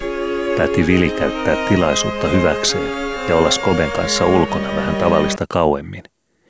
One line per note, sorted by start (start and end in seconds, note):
0.00 0.90 C#4
0.00 0.90 F4
0.00 1.33 G#4
0.00 0.89 C#5
0.89 1.79 C4
0.89 1.78 D#4
0.89 2.67 D#5
1.33 1.78 A#4
1.78 2.68 G#3
1.78 3.57 G#4
1.78 2.68 C5
2.67 3.13 C#4
2.67 5.36 C#5
2.67 4.46 F5
3.15 3.58 C4
3.57 4.03 A#3
3.57 5.36 A#4
4.03 4.47 G#3
4.47 5.36 G3
4.47 5.36 D#5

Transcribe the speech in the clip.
päätti Vili käyttää tilaisuutta hyväkseen ja olla Skoben kanssa ulkona vähän tavallista kauemmin,